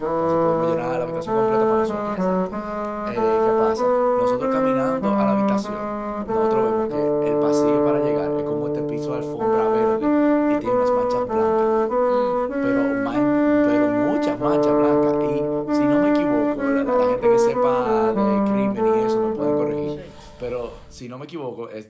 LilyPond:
\new Staff \with { instrumentName = "bassoon" } { \time 4/4 \tempo 4 = 96 e2 a4 gis8 fis8 | gis4 a4 b4 c'4 | g4 gis4 a4 d4~ | d2. a4 |
d'4 b4 a4 b4 | cis'4 d'2 d4~ | d4 d'4. cis'8 b8 ais8 | b8 a8 g4 a4 d4 | }